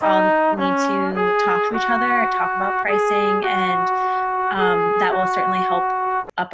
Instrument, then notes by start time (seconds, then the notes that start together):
trombone
0.01 D#4
0.57 C#4
1.15 G#4
1.73 F#4
2.88 G#4
3.43 F#4
4.57 G#4
5.11 F#4